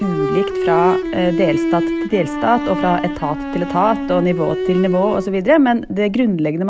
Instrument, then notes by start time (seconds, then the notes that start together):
viola
0.00 G4
0.49 F#4
1.02 E4
2.11 D4
3.19 C#4
4.27 F#4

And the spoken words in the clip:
ulikt fra eh, delstat til delstat og fra etat til etat og nivå til nivå osv. Men det grunnleggende